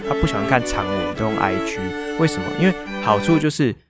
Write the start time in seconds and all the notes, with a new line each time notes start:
0.00 A3 C#4 A4 E5
0.30 G4
0.57 B3 D4 F#4 D5
0.86 B4
1.15 C#4 E4 A4 E5
1.72 D4 F#5
2.85 G3 B4 G5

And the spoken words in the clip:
他不喜欢看长文，都用 IG？为什么？因为好处就是